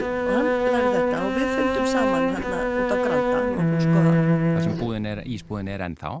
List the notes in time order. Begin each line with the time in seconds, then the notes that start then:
0.00 B3
1.17 C4
2.42 B3
3.57 E3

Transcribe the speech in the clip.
Og hann lærið þetta og við fundum saman þarna út á Granda, við vorum búin að skoða Það sem búðin er, ísbúðin er ennþá.